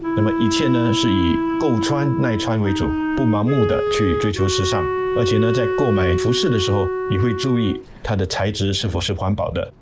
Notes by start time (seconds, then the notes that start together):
0.00 E4
2.61 D#4
3.44 G#4
4.34 F#4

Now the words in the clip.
那么一切呢，是以够穿耐穿为主，不盲目的去追求时尚。而且呢，在购买服饰的时候，你会注意。它的材质是否是环保的？